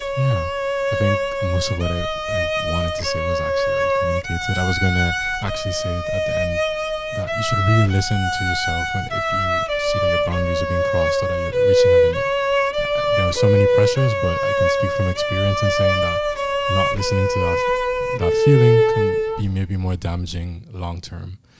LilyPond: \new Staff \with { instrumentName = "violin" } { \time 4/4 \tempo 4 = 99 cis''2. dis''4~ | dis''4 cis''2 fis''4~ | fis''4 dis''2. | e''4 fis''2 e''4 |
d''4 cis''2 b'4 | cis''4 d''4 b'4 cis''4~ | cis''4 d''2 cis''4 | b'2 a'2 | }